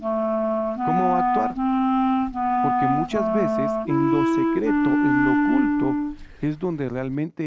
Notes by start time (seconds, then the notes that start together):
0.00 A3
0.76 B3
1.53 C4
2.30 B3
3.09 A3
3.85 E4
4.61 D4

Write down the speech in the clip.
¿Cómo va a actuar? Porque muchas veces en lo secreto, en lo oculto, es donde realmente